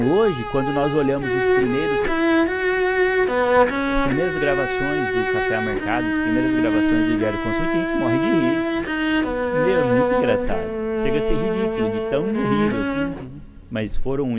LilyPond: \new Staff \with { instrumentName = "cello" } { \time 4/4 \tempo 4 = 146 gis'2. fis'4 | gis'4 e'4 fis'2 | b4 cis'4 fis'2~ | fis'2 dis'2~ |
dis'4. e'2~ e'8~ | e'4. dis'4 b4.~ | b4. a2~ a8~ | a2 gis4 cis'4 | }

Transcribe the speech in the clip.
hoje, quando nós olhamos os primeiros as primeiras gravações do Café a Mercado, as primeiras gravações do Diário Consulte, a gente morre de rir. Meu, é muito engraçado. Chega a ser ridículo, de tão horrível. Uhum. Mas foram